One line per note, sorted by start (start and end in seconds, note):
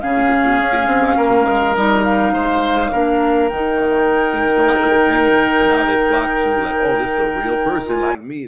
0.00 0.59 C#3
0.00 1.75 C#4
0.00 1.16 G#4
0.00 1.75 F5
0.59 0.86 C#4
0.86 1.15 C4
1.16 1.46 A#3
1.16 2.33 A#4
1.47 1.76 G#3
1.75 2.33 G3
1.75 2.91 D#4
1.75 2.04 D#5
2.04 3.48 F5
2.33 2.91 G#3
2.33 2.91 C5
2.91 3.51 A#3
2.91 3.50 D4
2.91 8.15 A#4
3.48 8.15 D#3
3.48 7.86 D#4
3.48 7.85 G5
7.86 8.15 F4
7.86 8.15 G#5